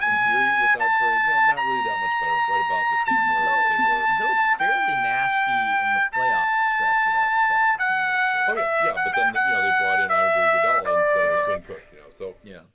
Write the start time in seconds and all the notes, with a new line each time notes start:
0.00 G#5
0.79 A5
1.56 A#5
3.06 A5
4.58 G5
6.11 A5
7.78 F#5
8.55 E5
8.95 F#5
9.13 G5
9.34 F#5
10.08 E5
10.85 D5